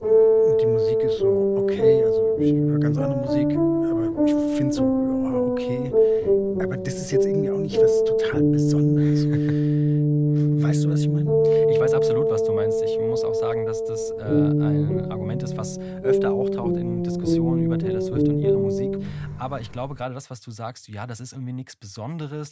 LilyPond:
\new Staff \with { instrumentName = "tuba" } { \time 4/4 \tempo 4 = 101 a2 g4 a4 | d4 cis'8 d'8 e'4 d'4 | c'4 b4 a8 g8 fis4 | g4 a4 d2~ |
d2. a4~ | a1 | d4 fis2 g4 | f4 e4 fis8 d8 g4 | }